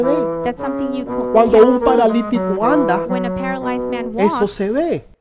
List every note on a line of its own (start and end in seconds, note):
0.00 0.51 E3
0.57 1.04 C#3
1.04 1.55 B2
1.56 1.80 B3
1.80 2.05 A#3
2.07 2.33 G#3
2.33 2.59 F#3
2.60 3.08 E3
3.08 3.58 F#3
3.60 4.11 B2